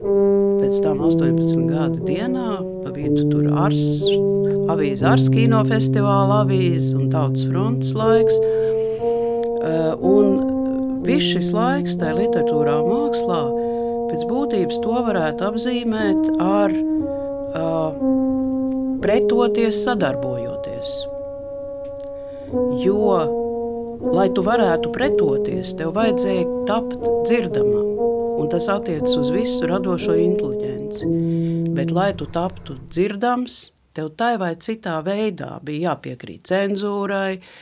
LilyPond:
\new Staff \with { instrumentName = "tuba" } { \time 4/4 \tempo 4 = 60 g4 e4 fis4 d4 | g4 c2. | a4 ais4 c'4 f4 | ais1 |
dis'4 cis'4 c'4 gis4 | cis'2~ cis'8 b8 ais4 | b8 ais8 gis8 fis8 b4 ais8 gis8 | ais4 b4 gis4 e4 | }